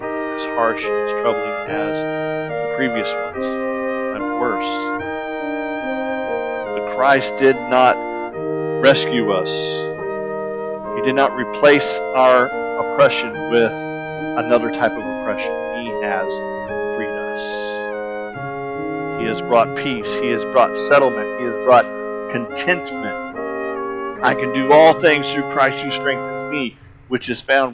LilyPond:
<<
  \new Staff \with { instrumentName = "trumpet" } { \time 4/4 \tempo 4 = 72 dis''4. f''8 g''4 f''4 | dis''4 f''4 g''2 | f''2 dis''2~ | dis''4 c''4 f''2 |
g''2 gis''4 ais''4 | gis''4. fis''8 f''2 | dis''2. f''4 | dis''8 cis''8 dis''4 f''2 | }
  \new Staff \with { instrumentName = "horn" } { \time 4/4 ais'4 c''8 d''8 dis''4 d''4 | c''4 ais'2 c''4~ | c''4 ais'8 f'8 g'2 | ais'4 gis'4 c''4 ais'4~ |
ais'2 c''4 cis''4~ | cis''4 c''4 gis'2~ | gis'1 | g'4 gis'2. | }
  \new Staff \with { instrumentName = "trombone" } { \time 4/4 g'4 gis'4 ais'4. gis'8 | g'4 f'4 dis'2~ | dis'4 d'4 ais2 | dis'2. d'4 |
dis'1~ | dis'2 cis'2 | c'2. cis'8 c'8 | cis'4 c'4 cis'4 c'4 | }
  \new Staff \with { instrumentName = "tuba" } { \time 4/4 dis'4 gis4 dis4 ais4 | c'4 d'4 dis'8 d'8 c'8 ais8 | gis4 ais4 dis2 | g4 gis4 a4 ais4 |
dis4 dis'8 d'8 c'8 ais8 gis8 g8 | gis2 cis8 dis8 f8 cis8 | gis2. cis'8 c'8 | ais4 gis4 cis2 | }
>>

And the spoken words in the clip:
as harsh and as troubling as the previous ones, sometimes worse. But Christ did not rescue us. He did not replace our oppression with another type of oppression. He has freed us. He has brought peace. He has brought settlement. He has brought contentment. I can do all things through Christ who strengthens me, which is found